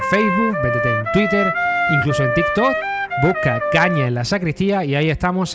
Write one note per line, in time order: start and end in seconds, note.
0.00 0.51 C5
0.52 1.03 D5
1.04 1.54 E5
1.54 2.05 F5
2.08 2.57 D5
2.57 2.81 D#5
2.81 3.07 G5
3.10 3.34 F5
3.34 3.59 D#5
3.59 4.10 D5